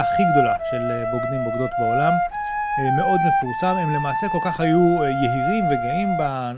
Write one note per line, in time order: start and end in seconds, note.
0.00 0.57 F5
0.58 1.71 E5
1.71 2.28 F5
2.30 2.86 G#5
2.86 3.43 G5
3.44 4.58 A5
4.59 6.30 F5